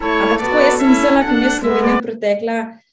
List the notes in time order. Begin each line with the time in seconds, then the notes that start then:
0.00 A3 E4 A4 C#5
0.38 B3 F#4 D5
0.78 C#4 E4 E5
1.20 D4 F#5
1.61 G#3 B3 B4 E5
1.82 D5